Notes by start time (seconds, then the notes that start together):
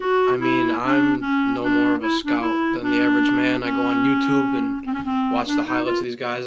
0.00 F#4
0.38 E4
0.84 D4
1.19 C#4
1.61 D4
2.00 E4
2.23 D4
2.39 E4
2.81 D4
3.63 C#4
4.84 C4
4.92 C#4
5.03 C4
5.45 D4
5.64 D#4
5.84 F4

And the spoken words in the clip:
I mean, I'm no more of a scout than the average man. I go on YouTube and watch the highlights of these guys.